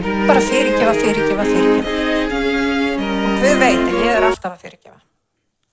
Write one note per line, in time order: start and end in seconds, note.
0.00 0.44 G3
0.00 1.37 D#4
0.00 0.68 A#4
0.00 0.48 A#4
0.44 0.90 G#3
0.44 0.91 C5
0.68 1.14 G#4
0.91 1.37 D#3
0.91 1.37 A#4
1.16 1.39 G4
1.38 1.83 G#3
1.38 1.84 C4
1.38 1.85 D#4
1.38 1.81 G#4
1.81 2.29 C4
1.81 2.30 D#4
1.81 2.99 G#4
1.81 2.27 D#5
2.30 3.44 C#4
2.30 2.97 C#4
2.30 2.97 F5
2.97 3.66 G3
2.97 3.43 A#4
2.97 3.89 D#5
3.43 3.90 C4
3.43 4.12 F4
3.67 3.89 A3
3.90 4.12 A#3
3.90 4.34 A#3
3.90 4.34 C#5
4.12 4.34 F#4
4.12 4.34 A#4